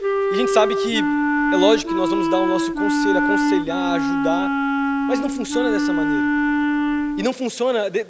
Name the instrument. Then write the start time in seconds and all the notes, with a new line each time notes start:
clarinet
0.00 G4
0.91 D4
1.83 E4
2.74 D4
3.65 C#4
5.48 D4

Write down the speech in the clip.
E a gente sabe que é lógico que nós vamos dar o nosso conselho, aconselhar, ajudar, mas não funciona dessa maneira. E não funciona,